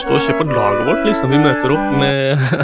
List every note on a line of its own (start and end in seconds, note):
0.00 0.44 A#3
0.00 0.44 C#4
0.00 0.42 C#5
0.00 0.23 F#5
0.24 0.46 E5
0.44 0.85 B3
0.44 0.84 F#4
0.44 1.10 B4
0.44 0.85 D5
0.84 1.27 C#4
0.84 1.26 E4
0.84 1.27 E5
1.10 1.73 A4
1.27 2.12 D4
1.27 1.71 D4
1.27 1.51 F#5
1.51 1.60 G#5
1.60 1.71 A5
1.72 2.12 G3
1.72 2.12 B4
1.72 1.91 G5
1.91 2.12 F#5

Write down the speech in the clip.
står og ser på laget vårt, liksom. Vi møter opp med